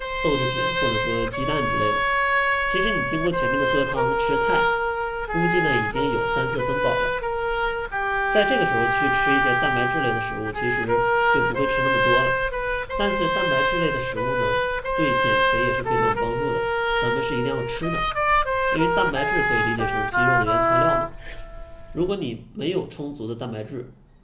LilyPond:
\new Staff \with { instrumentName = "oboe" } { \time 4/4 \tempo 4 = 91 c''2 cis''2~ | cis''4 c''4 ais'2 | gis'4 ais'4 b'4 ais'4 | g'1 |
gis'8 ais'4 c''4. b'8 c''8~ | c''4. b'4 c''4. | a'8 ais'2~ ais'8 dis''8 d''8 | c''8 ais'8 gis'4 g'8 f'8 e'4 | }